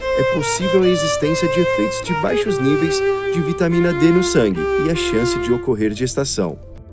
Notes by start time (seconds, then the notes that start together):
0.00 C5
0.38 A#4
0.60 C5
0.82 D5
1.21 C5
2.05 A#4
2.28 G#4
2.45 G4
3.69 F4
4.55 G4
4.93 F4